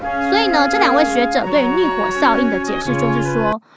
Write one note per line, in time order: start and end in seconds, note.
0.00 1.42 C#4
0.00 0.38 C#4
0.00 1.44 G#4
0.00 1.41 F5
0.38 0.72 C4
0.72 1.06 A#3
1.06 1.41 G#3
1.41 2.14 F#3
1.41 2.84 F#4
1.41 2.66 C#5
1.41 2.12 A#5
2.14 2.84 C#4
2.14 3.53 G#5
2.66 2.84 D#5
2.85 3.53 C#3
2.85 3.53 F4
2.85 3.20 C#5
3.23 3.53 B4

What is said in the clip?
所以呢，这两位学者对于逆火效应的解释就是说，